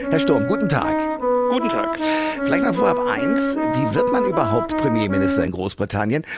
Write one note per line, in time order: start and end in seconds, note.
0.00 0.78 C#4
0.82 1.19 D#4
1.19 1.58 B3
1.58 1.97 E4
1.98 2.36 D#4
2.36 2.73 C#4
2.73 3.12 B3
3.16 3.55 C#4
3.55 3.93 D#4
3.93 4.30 B3
4.30 4.69 E4
4.69 5.07 D#4
5.07 5.46 C#4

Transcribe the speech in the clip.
Herr Sturm, guten Tag. Guten Tag. Vielleicht mal vorab eins, wie wird man überhaupt Premierminister in Großbritannien?